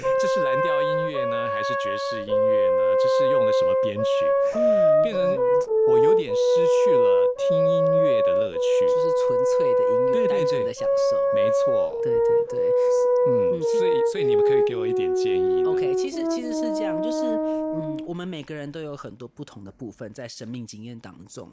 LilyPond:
\new Staff \with { instrumentName = "horn" } { \time 4/4 \tempo 4 = 106 c''2 cis''2 | c''2. cis''4 | dis''4 cis''8 b'8 a'4 b'4~ | b'4 cis''2 b'4~ |
b'2. cis''4~ | cis''4 ais'4 b'2 | ais'4 gis'4 fis'2~ | fis'8 e'8 dis'2. | }